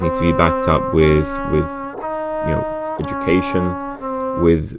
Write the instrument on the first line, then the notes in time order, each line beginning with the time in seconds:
trombone
0.00 C4
0.97 C#4
2.01 D#4
3.00 C#4
3.99 C4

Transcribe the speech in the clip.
need to be backed up with with you know education with